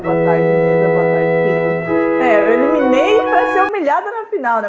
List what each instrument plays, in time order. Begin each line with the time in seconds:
0.00 tuba E3, trombone B3, horn G#4, trumpet E5
1.86 tuba E4, trombone G#4, horn B4
2.77 tuba D#4, trombone F#4, trumpet F#5
3.25 trumpet G#5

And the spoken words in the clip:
Boa tarde, mesa. Boa tarde, Firu. É, eu eliminei para ser humilhada na final, né?